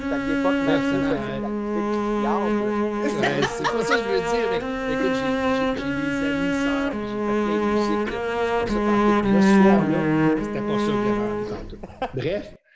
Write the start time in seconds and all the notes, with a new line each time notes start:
0.00 C#4
1.15 G#3
3.45 A#3
4.60 C4
5.77 C#4
6.91 G#3
8.09 A#3
8.69 G#3
9.23 G3
9.79 D#3
10.38 G#3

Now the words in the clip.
saviez pas que Ouais, Mathieu finalement, faisait ouais. de la musique du diable? Ouais, c'est pas ça que je veux dire, mais écoute, j'ai- j'ai j'ai des amis sœurs, puis j'ai fait plein de musique, là, puis c'est pas ça pantoute. Mais là, ce soir-là, c'était pas ça que j'avais envie pantoute. Bref,